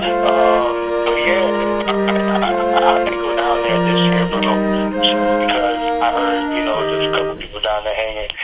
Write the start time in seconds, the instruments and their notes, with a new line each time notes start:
0.00 cello A3, clarinet F4, violin C5, flute F5
0.60 cello A#3, violin A#4, flute D5
1.25 cello G#3
1.83 cello G3, clarinet G4, flute D#5
2.44 cello A3, clarinet F4, violin C5, flute F5
3.04 cello A#3, violin A#4, flute D5
3.68 cello F3
4.28 cello G3, clarinet D#4, flute D#5
4.91 cello G#3, violin C5, flute F5
5.50 cello A#3, violin A#4
6.13 clarinet D4
6.44 flute D#5
6.74 cello D#3, clarinet G4